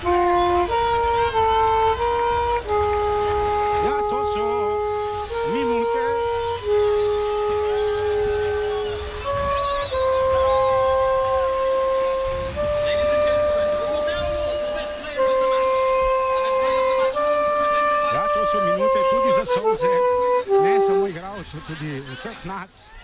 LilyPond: \new Staff \with { instrumentName = "saxophone" } { \time 4/4 \tempo 4 = 91 f'4 ais'4 a'4 ais'4 | gis'1 | ais'2 gis'2~ | gis'2 cis''4 c''4~ |
c''2. d''4~ | d''2. c''4~ | c''2 d''2~ | d''8 c''4 b'16 a'16 b'4 g'4 | }